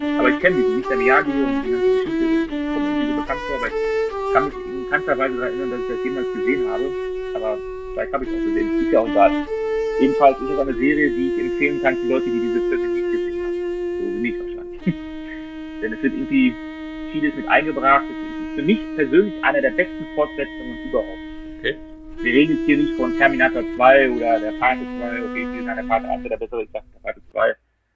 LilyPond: \new Staff \with { instrumentName = "viola" } { \time 4/4 \tempo 4 = 73 d'8 fis'8 g'8 cis'8 fis'8 e'8 d'4 | b'8 a'8 g'8 fis'2~ fis'8~ | fis'2 e'4 d'8 a'8~ | a'8 g'8 f'2.~ |
f'2 dis'2~ | dis'1~ | dis'2. e'4~ | e'4 dis'4 b2 | }